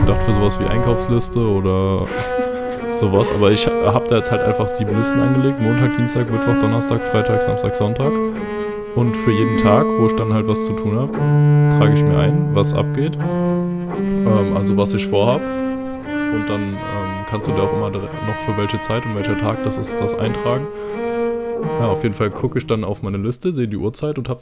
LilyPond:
\new Staff \with { instrumentName = "double bass" } { \time 4/4 \tempo 4 = 86 fis2. b4 | ais8 gis8 ais4 b4 cis'4 | d'4 cis'4 b4. a8 | gis4 a2. |
d2. f4 | g2 c'4 d'4 | dis'4 dis4 dis'4. d'8 | c'8 ais8 gis4 ais4 dis4 | }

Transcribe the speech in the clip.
gedacht für sowas wie Einkaufsliste oder sowas. Aber ich habe da jetzt halt einfach sieben Listen angelegt. Montag, Dienstag, Mittwoch, Donnerstag, Freitag, Samstag, Sonntag. Und für jeden Mhm. Tag, wo ich dann halt was zu tun habe, trage ich mir ein, was abgeht. Ähm, also was ich vorhab. Und dann ähm, kannst du da auch immer noch für welche Zeit und welcher Tag das ist, das eintragen. Ja, auf jeden Fall gucke ich dann auf meine Liste, sehe die Uhrzeit und habe